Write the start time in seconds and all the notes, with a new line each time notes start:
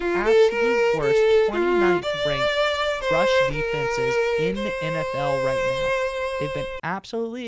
0.00 F4
0.24 A4
0.50 A#4
1.02 A4
1.52 F4
2.02 D5
3.00 C5
3.52 A#4
4.55 C5